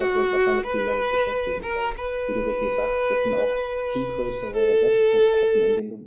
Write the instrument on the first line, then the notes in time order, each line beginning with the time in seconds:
violin
0.00 F#4
0.63 B4
1.62 A#4
1.97 B4
4.53 A4